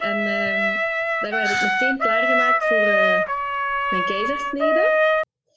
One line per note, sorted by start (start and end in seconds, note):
0.00 1.29 E5
1.30 1.96 F#5
1.99 2.60 E5
2.60 3.25 D#5
3.27 4.57 C#5
4.59 5.24 D#5